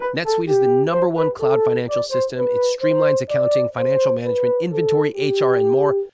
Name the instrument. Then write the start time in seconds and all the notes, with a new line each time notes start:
horn
0.00 B4
0.24 A4
0.46 G4
0.89 C5
1.15 B4
1.39 A4
1.87 D5
2.09 C5
2.35 B4
2.80 C5
3.27 D5
3.75 C5
4.23 B4
4.71 A4
5.13 G4